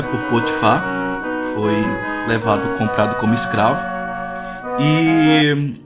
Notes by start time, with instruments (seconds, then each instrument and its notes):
0.00 bassoon B2, clarinet D#4, oboe F#4, flute B4
0.20 bassoon C#3
0.40 bassoon D#3
0.60 bassoon E3
0.77 bassoon F#3, clarinet C#4, flute A#4
1.20 bassoon B2, clarinet D#4, flute B4
1.59 bassoon E3, clarinet E4, oboe G#4
1.81 bassoon F#3
2.00 bassoon G#3, clarinet D#4
2.39 bassoon A#3, clarinet C#4, oboe F#4, flute C#5
2.82 clarinet B3, bassoon B3, flute D#5
3.23 bassoon F#3, clarinet A#3, flute C#5
4.61 clarinet B3, bassoon B3, flute D#5
5.04 bassoon G#3, oboe G#4, flute F5
5.21 bassoon A#3, clarinet C#4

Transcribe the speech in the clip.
por Potifar, foi levado, comprado como escravo, e,